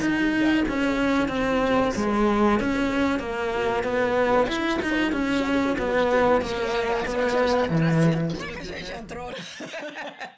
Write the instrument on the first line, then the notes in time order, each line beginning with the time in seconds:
cello
0.00 D#4
0.68 C#4
1.28 C4
1.96 G#3
2.60 C#4
3.19 A#3
3.83 B3
4.47 E4
4.82 D#4
5.12 C#4
5.78 B3
6.41 A#3
7.05 B3
7.69 E3